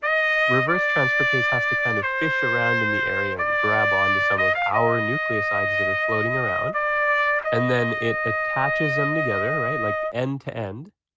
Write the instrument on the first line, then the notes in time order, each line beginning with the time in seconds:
trumpet
0.02 D#5
0.67 D5
2.02 C5
3.38 D5
4.37 D#5
4.54 F5
4.73 D#5
6.73 D5
7.43 D#5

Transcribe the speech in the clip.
reverse transcriptase has to kind of fish around in the area and grab onto some of our nucleosides that are floating around. And then it attaches them together, right, like end to end